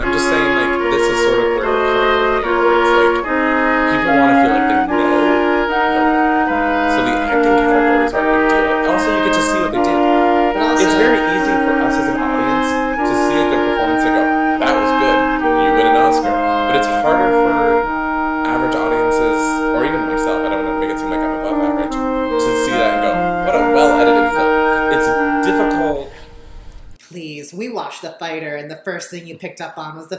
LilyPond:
<<
  \new Staff \with { instrumentName = "flute" } { \time 4/4 \tempo 4 = 74 cis''2 dis''4 cis''4 | dis''4 f''8 fis''8 gis''4 fis''4 | f''2 dis''2 | f''4 g''2 gis''4~ |
gis''4 g''4 gis''4 g''4 | f''2 g''2~ | g''1 | f''2 g''2 | }
  \new Staff \with { instrumentName = "oboe" } { \time 4/4 gis'4 ais'4 c''4 ais'4 | gis'2 ais'2 | b'4 ais'8 gis'8 g'4 c''4 | ais'2. c''4 |
ais'2 c''4 g'4 | c''4 ais'2.~ | ais'2. c''4~ | c''4 ais'2. | }
  \new Staff \with { instrumentName = "clarinet" } { \time 4/4 f'2 fis'4 f'4 | dis'4 cis'8 dis'8 f'4 dis'4~ | dis'4 d'4 dis'2 | f'4 dis'2. |
f'4 dis'2.~ | dis'4 d'4 dis'2~ | dis'1~ | dis'4 d'4 dis'4 d'4 | }
  \new Staff \with { instrumentName = "bassoon" } { \time 4/4 cis'4 ais4 a4 ais4 | c'4 cis'4 d'4 dis'4 | gis4 ais4 dis4 gis4 | d'4 dis'4 cis'4 c'4 |
d'4 dis'4 c'4 ais4 | gis4 ais4 dis2~ | dis2 dis'8 d'8 c'8 ais8 | gis8 f8 ais4 dis2 | }
>>